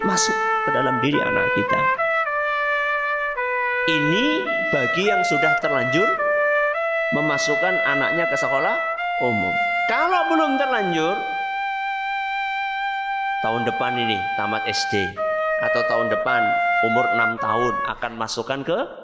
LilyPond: \new Staff \with { instrumentName = "trumpet" } { \time 4/4 \tempo 4 = 107 a'2 b'4 c''8 e''8 | d''2 b'2 | e''4 f''4 e''4 d''4 | e''1 |
f''2 g''2~ | g''1~ | g''2. dis''4~ | dis''4 f''2 cis''4 | }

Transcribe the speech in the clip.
masuk ke dalam diri anak kita. Ini bagi yang sudah terlanjur memasukkan anaknya ke sekolah umum. Kalau belum terlanjur, tahun depan ini tamat SD atau tahun depan umur 6 tahun akan masukkan ke